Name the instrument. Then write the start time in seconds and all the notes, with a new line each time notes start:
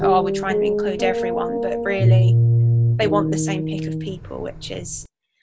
tuba
0.00 G3
0.46 G#3
0.98 A#3
1.98 A#2
3.01 D#3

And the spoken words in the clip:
oh we're trying to include everyone, but really they want the same pick of people, which is